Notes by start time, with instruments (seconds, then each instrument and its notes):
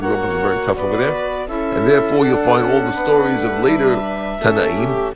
0.00 bassoon A#3, saxophone F#4, viola C#5, clarinet F#5
0.75 bassoon B3, viola B4, clarinet D5
1.46 bassoon C#4, saxophone E4, viola A4, clarinet E5
2.20 saxophone D4, bassoon D4, clarinet F#5
2.56 bassoon C#4
2.93 bassoon B3, viola B4
3.31 bassoon A3
3.66 bassoon G3, clarinet E5
4.38 bassoon A3, saxophone C#4, viola A4
4.76 viola G4